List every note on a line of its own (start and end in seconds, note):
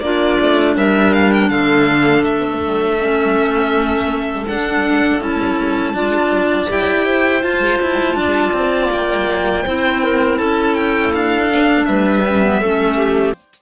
0.00 0.37 A#3
0.00 2.98 D4
0.00 0.76 F4
0.00 0.74 D5
0.40 0.76 A3
0.76 1.50 G3
0.76 1.50 A#4
0.76 1.13 E5
1.13 1.31 F5
1.33 1.49 G5
1.49 2.23 D3
1.49 5.95 A4
1.49 2.23 F5
2.23 4.45 A3
2.23 4.46 E5
3.00 4.46 C#4
4.46 5.19 D4
4.46 5.20 D4
4.46 5.21 F#5
5.19 5.93 C#4
5.19 5.94 E4
5.19 6.71 A5
5.93 6.67 D4
5.93 6.67 F4
5.93 7.05 D5
6.67 7.43 E4
6.67 7.41 G4
6.67 7.42 G5
7.05 8.17 C5
7.42 9.64 F4
7.42 7.80 F4
7.42 8.90 A5
7.81 8.15 E4
8.15 8.52 D4
8.15 9.63 D5
8.52 8.89 C4
8.91 9.65 A#3
8.91 10.37 G5
9.63 10.39 C4
9.63 11.50 E4
9.63 10.00 C5
10.02 10.38 A#4
10.37 11.13 C#4
10.37 11.87 A4
10.37 10.74 A5
10.74 11.11 G5
11.14 11.88 D4
11.14 11.84 F5
11.50 12.24 D4
11.84 12.61 G3
11.84 12.60 B4
11.84 13.33 E5
12.27 12.43 C#4
12.43 12.61 B3
12.60 13.34 A3
12.60 13.34 C#4
12.60 12.96 A4
12.96 13.33 G4